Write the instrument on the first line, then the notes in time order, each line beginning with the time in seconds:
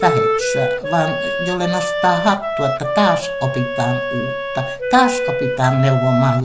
clarinet
0.00 A4
0.40 B4
0.82 C#5
1.59 D5
2.40 E5
2.80 D5
3.20 C#5
4.79 B4
5.60 E5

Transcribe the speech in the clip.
väheksyä, vaan jolle nostaa hattua, että taas opitaan uutta, taas opitaan neuvomaan